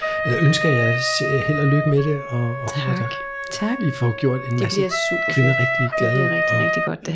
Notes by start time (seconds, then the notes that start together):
0.01 D#5
1.96 C#5
4.90 E5
5.92 D#5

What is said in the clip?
eller ønsker jeg held og lykke med det, og, og håber, Tak. der, Tak. I får gjort en Det masse bliver super kvinder fedt. rigtig Det glade bliver rigtig, og rigtig godt, det her.